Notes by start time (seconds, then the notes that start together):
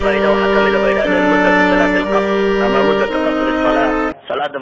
0.00 G3 G4 A#4 D5
1.04 F#3 D4 A4
2.03 G3 G4 A#4
3.08 C4 D#4 D#5
3.63 A4